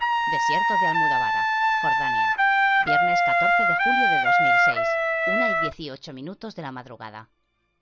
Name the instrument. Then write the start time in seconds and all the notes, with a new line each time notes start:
trumpet
0.00 A#5
0.93 A5
2.37 G5
2.86 F5
3.79 G5
4.25 F5
4.75 E5